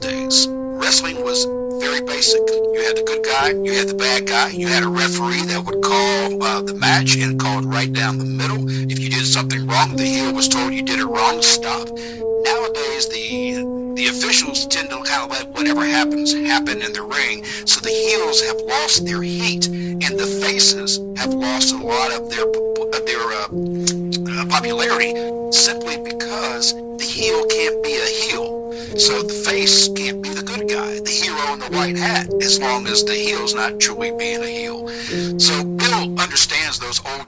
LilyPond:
\new Staff \with { instrumentName = "tuba" } { \time 4/4 \tempo 4 = 53 c'4 b4 a4 g4 | f4 g4 c2~ | c8. c'4 ais4 a4 b16~ | b8. cis'4 d'4 gis4 a16~ |
a8. f4 g4 c'8 ais8 a16~ | a8. f4 ais2~ ais16 | a4 ais8 gis8 g4 gis4 | f8 g8 gis4 ais4 f4 | }